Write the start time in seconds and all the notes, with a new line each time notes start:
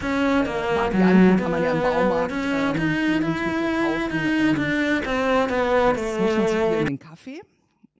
0.01 C#4
0.45 A#3
0.92 F#3
1.38 B3
2.29 C#4
2.77 D#4
3.22 E4
4.10 D#4
4.57 D4
5.05 C4
5.49 B3
5.95 A3